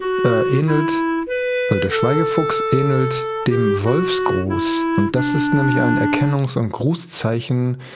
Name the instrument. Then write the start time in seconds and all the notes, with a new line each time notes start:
clarinet
0.00 F#4
0.64 E4
1.26 B4
1.90 A4
3.48 G4
3.83 F#4
4.47 E4
5.12 D4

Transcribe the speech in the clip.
äh, ähnelt, also der Schweigefuchs ähnelt dem Wolfsgruß. Und das ist nämlich ein Erkennungs- und Grußzeichen